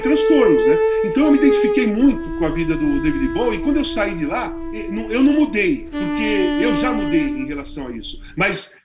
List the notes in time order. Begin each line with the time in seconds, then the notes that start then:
0.00 A4
1.20 G#4
1.98 E4
5.91 D4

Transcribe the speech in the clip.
transtornos, né? Então eu me identifiquei muito com a vida do David Bowie. E quando eu saí de lá, eu não mudei, porque eu já mudei em relação a isso. Mas